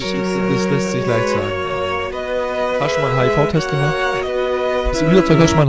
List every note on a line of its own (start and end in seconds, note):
0.00 1.09 F#3
0.00 2.81 F#4
0.00 1.03 A#4
0.00 2.11 C#5
1.05 1.44 G#3
1.05 1.41 B4
1.41 2.11 A#3
1.41 2.12 C#5
2.11 2.81 B3
2.11 3.53 B4
2.11 2.81 D#5
2.81 3.18 A#3
2.81 3.52 G#4
2.81 3.51 E5
3.18 3.54 G#3
3.54 4.25 A#3
3.54 4.93 F#4
3.54 4.25 C#5
3.54 4.21 F#5
4.21 4.95 B3
4.21 5.30 B4
4.21 4.92 D#5
4.93 5.64 C#4
4.93 5.63 E4
4.93 5.64 E5
5.30 5.64 A#4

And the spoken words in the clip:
Schicksal. Das lässt Dann sich leicht sagen, Amir. Hast du mal einen HIV-Test gemacht? Real Talk, hast du mal